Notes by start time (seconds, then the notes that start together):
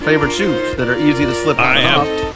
0.00 A#3 D4 F4 A#4
0.36 D#4 C5
0.78 F4 A#4 D5
1.52 C4 D#4 D#5
1.93 A4